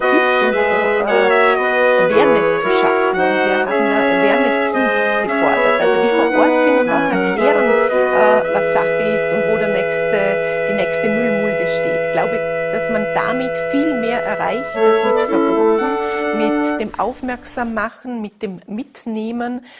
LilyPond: <<
  \new Staff \with { instrumentName = "trumpet" } { \time 4/4 \tempo 4 = 114 dis''4 e''4 fis''8 e''8 dis''4 | cis''2 fis''4 e''4~ | e''4 dis''4 e''4 fis''4~ | fis''4 gis''8 fis''8 e''4 dis''4 |
e''1~ | e''1~ | e''1~ | e''2 fis''2 | }
  \new Staff \with { instrumentName = "clarinet" } { \time 4/4 b'2 cis''4 b'4~ | b'4 ais'4 c''4 cis''4~ | cis''4 c''4 cis''2 | b'4. ais'8 b'2~ |
b'1~ | b'1~ | b'1 | cis''8. d''16 a'2. | }
  \new Staff \with { instrumentName = "saxophone" } { \time 4/4 fis'4 gis'4 fis'2 | gis'4 fis'2 gis'4~ | gis'2. fis'8 e'8 | dis'4 cis'4 gis'4 fis'4 |
gis'1~ | gis'1~ | gis'1 | a'4 e'4 d'2 | }
  \new Staff \with { instrumentName = "bassoon" } { \time 4/4 b4 gis4 ais4 b4 | e4 e'4 dis'4 cis'4~ | cis'4 gis4 cis'8 b8 ais4 | b4 e8 fis8 gis8 ais8 b4 |
e1~ | e1~ | e1 | a8 b8 cis'8 a8 d'2 | }
>>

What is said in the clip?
gibt und äh, Awareness zu schaffen. Und wir haben da Awareness-Teams gefordert, also die vor Ort sind und auch erklären, äh, was Sache ist und wo der nächste, die nächste Müllmulde steht. Glaube, dass man damit viel mehr erreicht als mit Verboten, mit dem Aufmerksammachen, mit dem Mitnehmen